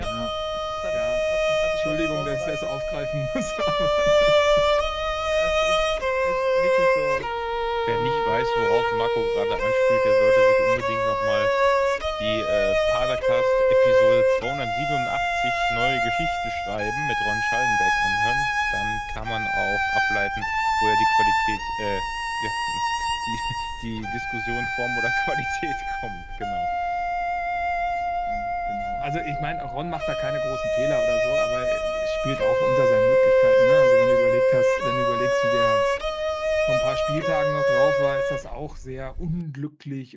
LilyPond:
\new Staff \with { instrumentName = "violin" } { \time 4/4 \tempo 4 = 50 dis''2. d''4 | dis''4 c''4 ais'2 | c''4 cis''4 dis''4 c''4 | f''2 gis''2 |
g''4 a''4 ais''2 | g''2 f''2~ | f''4 dis''2 c''4~ | c''4 cis''4 dis''4 cis''4 | }